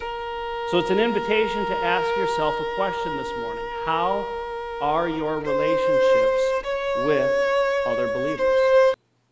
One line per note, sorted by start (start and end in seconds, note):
0.00 5.43 A#4
5.45 6.63 C5
6.63 8.38 C#5
8.38 8.94 C5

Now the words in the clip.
So it's an invitation to ask yourself a question this morning How are your relationships with other believers?